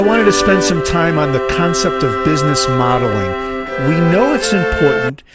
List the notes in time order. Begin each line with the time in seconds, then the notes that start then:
0.00 B3 D4 G4 D5
0.73 C4 E5
3.67 B3 G4 C5
4.40 A3 A4 F5